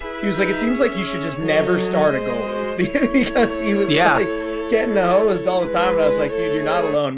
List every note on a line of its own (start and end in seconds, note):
0.00 0.34 E4
0.00 1.39 G#4
0.00 0.70 B4
0.00 1.38 E5
0.34 0.68 D#4
0.68 1.38 C#4
0.68 2.09 C#5
1.39 2.08 F#3
1.39 2.09 A4
1.39 2.79 D#5
2.08 2.76 G#3
2.08 2.44 G#4
2.08 2.79 C5
2.44 2.78 F#4
2.76 5.55 A3
2.76 6.97 E4
2.76 4.18 C#5
2.76 5.58 C#5
4.19 5.59 A4
5.59 6.29 G#3
5.59 6.28 B4
5.59 6.30 B4
6.28 6.97 A3
6.28 6.61 A4
6.28 6.97 C#5
6.61 6.96 G#4